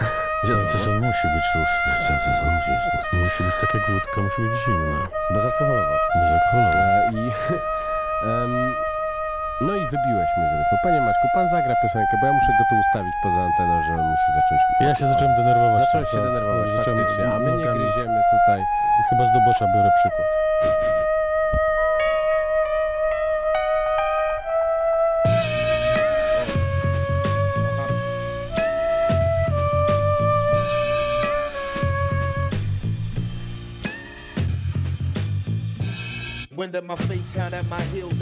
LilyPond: \new Staff \with { instrumentName = "flute" } { \time 4/4 \tempo 4 = 59 dis''4 f''2 dis''4 | cis''4 dis''4 f''4 dis''4~ | dis''4.~ dis''16 f''2 g''16~ | g''8. gis''4 fis''4 f''4 dis''16~ |
dis''4.~ dis''16 f''8 gis''8 fis''8 f''8 dis''16~ | dis''1 | e''4 dis''4 cis''2 | e''4 d''2 cis''4 | }